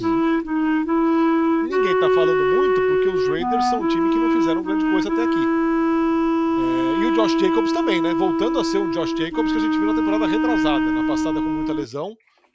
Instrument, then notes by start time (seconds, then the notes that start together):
clarinet
0.00 E4
0.43 D#4
0.85 E4
1.69 F#4
3.37 B3
3.79 E4
4.62 D#4
5.06 E4
9.31 D#4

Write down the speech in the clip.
Uhum. Ninguém tá falando muito porque os Raiders são um time que não fizeram grande coisa até aqui. É, e o Josh Jacobs também, né? Voltando a ser um Josh Jacobs que a gente viu na temporada retrasada, na passada com muita lesão,